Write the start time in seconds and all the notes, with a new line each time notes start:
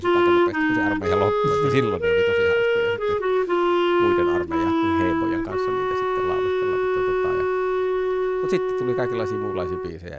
0.02 F4
0.50 D#4
1.01 G#4
1.99 A#4
2.98 G#4
3.20 F#4
3.46 F4
4.48 E4
5.48 F#4